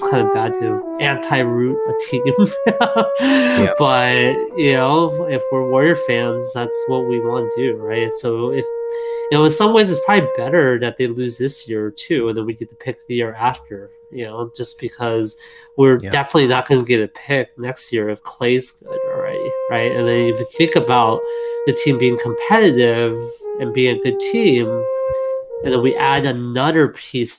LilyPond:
\new Staff \with { instrumentName = "horn" } { \time 4/4 \tempo 4 = 73 g'8 fis'8 e'4 a'8 b'8 cis''4 | d''4 a'8 b'8 c''2 | ais'4. a'8 ais'2 | c''4 ais'2.~ |
ais'1~ | ais'2. c''4~ | c''4 ais'2.~ | ais'8 gis'8 g'4 c''4 ais'4 | }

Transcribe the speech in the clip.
kind of bad to anti-root a team, but you know, if we're Warrior fans, that's what we want to do, right? So if you know, in some ways, it's probably better that they lose this year too, and then we get to pick the year after. You know, just because we're Yeah. definitely not going to get a pick next year if Klay's good already, right? And then if you think about the team being competitive and being a good team, and then we add another piece